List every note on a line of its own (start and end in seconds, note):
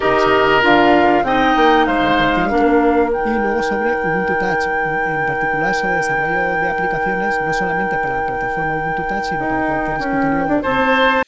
0.00 0.63 D#4
0.00 0.62 G4
0.00 1.23 A#4
0.00 0.62 D#5
0.62 1.23 D4
0.62 1.24 F4
0.62 1.24 F5
1.23 1.54 C4
1.23 2.49 D#4
1.23 1.87 D#5
1.23 1.86 G5
1.56 1.87 A#3
1.86 2.49 G#3
1.86 2.48 C5
1.86 3.11 F5
2.48 3.14 A#3
2.48 3.11 D4
2.48 10.60 A#4
3.11 9.38 D#3
3.11 11.23 D#4
3.11 10.62 G5
9.38 9.99 D#4
9.99 10.46 C#4
10.47 10.63 D4
10.62 11.23 C4
10.62 11.23 C5
10.62 11.23 A5